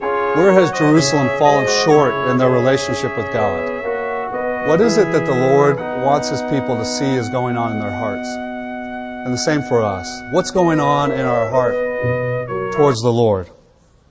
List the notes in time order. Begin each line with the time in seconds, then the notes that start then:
0.00 C#4 F4 G#4 C#5
0.46 F#3 F#4 A#4
0.72 C5 D#5
0.94 C#3 G#4 C#5 E5
1.43 G#3 C5 D#5
1.66 F#4
1.90 C#3 E4 G#4 C#5
2.39 G#4 C#5 E5
2.87 C#4
3.37 B3
3.82 A#3 F#4
4.31 B3 B4 D#5
4.80 E3 G#4 E5
5.74 B3 D#4 F#5
7.20 F#4 D#5
10.55 B4 D#5
11.02 A#3 C#5 E5
11.51 B3 B4 D#5
12.02 B2
12.47 F#3 A#4 C#5
12.73 E4